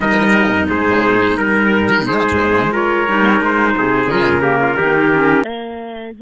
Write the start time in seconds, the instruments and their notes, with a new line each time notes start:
0.00 cello G3, clarinet D#4, trumpet A#4 D#5
0.69 cello G#3, trumpet G#4 C5
1.37 cello G3, trumpet A#4
2.05 cello G#3, trumpet G#4 C5
2.72 clarinet F4, trumpet A#4 C#5
3.07 cello G3, clarinet D#4
3.40 cello G#3, trumpet C5
3.77 cello C3, trumpet G#4
4.06 cello C#3, clarinet F4, trumpet A#4
4.41 clarinet A#3, trumpet G4
4.61 trumpet F4
4.77 cello D#3, clarinet D#4, trumpet G4
5.12 clarinet C#4